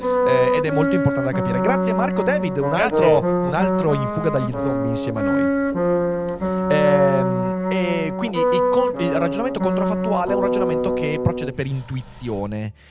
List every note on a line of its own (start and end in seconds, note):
0.00 0.64 B3
0.65 1.29 C#4
1.32 2.59 F#3
2.59 2.90 C#3
2.90 3.20 D#3
3.20 3.52 F3
3.57 3.86 F#3
3.86 4.49 G#3
4.51 5.14 C#3
5.14 5.74 C#4
5.74 6.37 F3
6.40 8.31 F#3
8.33 8.92 B3
8.92 9.56 C#3
9.58 10.22 F#3
10.24 11.52 B2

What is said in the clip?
eh, ed è molto importante da capire. Grazie Marco David, un altro, un altro in fuga dagli zombie insieme a noi. Ehm, e quindi il, con- il ragionamento controfattuale è un ragionamento che procede per intuizione.